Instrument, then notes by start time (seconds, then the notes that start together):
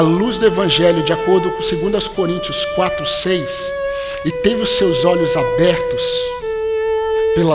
violin
0.00 A4
2.16 D5
3.24 C#5
4.29 B4
6.40 A4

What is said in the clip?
luz do Evangelho, de acordo com 2 Coríntios 4, 6, e teve os seus olhos abertos pela